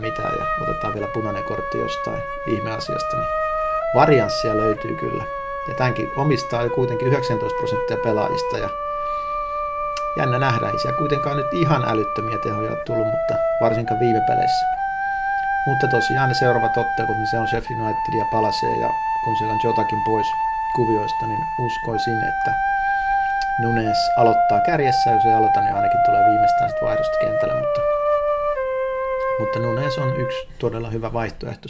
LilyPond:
\new Staff \with { instrumentName = "flute" } { \time 4/4 \tempo 4 = 63 dis''4 cis''2 dis''4 | e''8 dis''8 cis''2 b'4~ | b'4 d''2.~ | d''4. e''4 fis''4 g''8~ |
g''2~ g''8 a''4.~ | a''2. g''4~ | g''4 f''4 g''4 f''4 | dis''4 d''4 c''2 | }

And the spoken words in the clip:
mitään ja otetaan vielä punainen kortti jostain ihmeasiasta, niin varianssia löytyy kyllä. Ja tämänkin omistaa jo kuitenkin 19 prosenttia pelaajista ja jännä nähdä, ei siellä kuitenkaan nyt ihan älyttömiä tehoja ole tullut, mutta varsinkaan viime peleissä. Mutta tosiaan ne seuraavat ottelut, niin se on Sheffield United ja Palasee ja kun siellä on jotakin pois kuvioista, niin uskoisin, että Nunes aloittaa kärjessä, jos ei aloita, niin ainakin tulee viimeistään sitten vaihdosta kentälle, mutta, mutta Nunes on yksi todella hyvä vaihtoehto